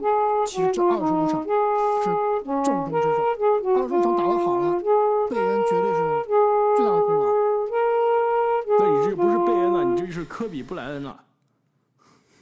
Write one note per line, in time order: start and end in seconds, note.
0.00 0.48 G#4
0.51 0.74 F#4
0.74 0.97 F4
0.97 1.45 D#4
1.45 2.41 G#4
2.42 2.90 C#4
2.90 3.36 A#4
3.36 3.60 G#4
3.60 3.84 F#4
3.85 4.81 F4
4.82 5.30 G#4
5.31 6.26 A#4
6.26 7.69 G#4
7.69 8.64 A#4
8.64 9.12 G#4
9.13 10.09 F4